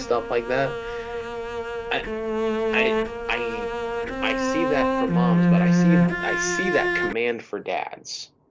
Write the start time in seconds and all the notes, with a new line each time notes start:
0.00 A#3
2.05 A3
3.06 A#3
4.09 C4
5.08 F3
6.09 F4